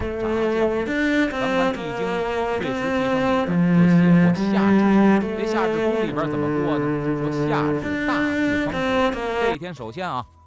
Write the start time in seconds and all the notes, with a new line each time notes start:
0.00 A3
0.87 D4
1.30 C4
1.74 A#3
2.63 C4
3.47 F3
4.36 G3
5.21 A3
6.09 D3
7.82 D4
8.72 C4
9.13 A#3